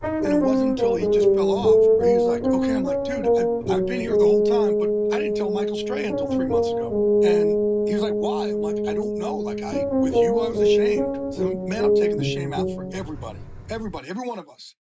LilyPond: \new Staff \with { instrumentName = "tuba" } { \time 4/4 \tempo 4 = 148 dis'8 d'8 c'4 ais8 gis8 g4 | a4 ais4 c'4 cis'4 | ais4 fis4 gis2~ | gis2. cis'8 c'8 |
ais4 gis2.~ | gis1 | cis'8 c'8 ais4 gis4 cis'4 | fis4 gis4 cis4 fis4 | }